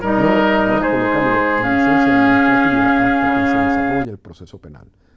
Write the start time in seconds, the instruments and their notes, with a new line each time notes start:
0.00 bassoon G3, clarinet D#4, oboe A#4, flute D#5
0.81 bassoon G#3, oboe G#4, flute C5
1.61 bassoon C#4, clarinet C#4, flute F5
3.25 bassoon C#3